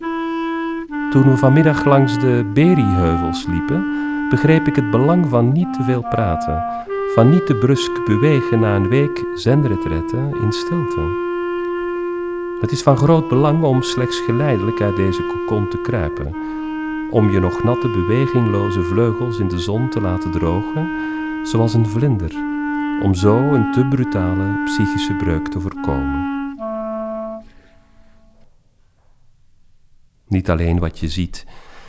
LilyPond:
\new Staff \with { instrumentName = "clarinet" } { \time 4/4 \tempo 4 = 70 e'4 d'2 c'4 | d'2~ d'8 c'8 ais4 | g'4 f'2 e'4 | f'2. e'4 |
f'2. dis'4 | f'2. dis'4~ | dis'2 d'4 cis'4 | d'2 cis'4 a4 | }